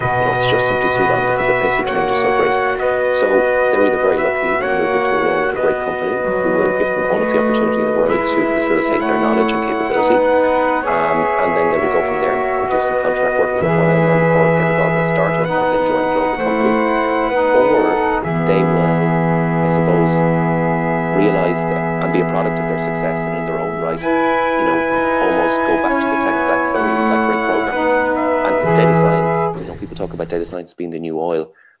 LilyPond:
<<
  \new Staff \with { instrumentName = "trumpet" } { \time 4/4 \tempo 4 = 65 dis''4. e''8 fis''4 dis''4~ | dis''8 e''8 fis''4 dis''2~ | dis''8. e''4 fis''2 e''16~ | e''4.~ e''16 dis''4 e''4~ e''16~ |
e''8. fis''2. e''16~ | e''1~ | e''2 gis''2~ | gis''4 fis''4. e''4. | }
  \new Staff \with { instrumentName = "flute" } { \time 4/4 b'2 cis''4 b'4~ | b'4 cis''4 b'2~ | b'4.~ b'16 cis''4 b'4 cis''16~ | cis''4.~ cis''16 b'2~ b'16~ |
b'4.~ b'16 c''4 b'8 a'8 gis'16~ | gis'1~ | gis'2 b'2 | cis''2 b'2 | }
  \new Staff \with { instrumentName = "saxophone" } { \time 4/4 fis'1~ | fis'1~ | fis'8. e'2 dis'4 gis'16~ | gis'8. fis'2 gis'4~ gis'16~ |
gis'8. dis'4 e'4 dis'4 b16~ | b1~ | b2 e'2~ | e'2 dis'4 gis'4 | }
  \new Staff \with { instrumentName = "double bass" } { \time 4/4 b,4 b4 ais4 b4~ | b4 ais4 b8. fis4 a16~ | a8. gis4 a4 b4~ b16~ | b8. ais4 b4 e4~ e16~ |
e8. b4 a4 b4 e16~ | e1~ | e2 e'4 dis'4 | cis'8 b8 a4 b4 e4 | }
>>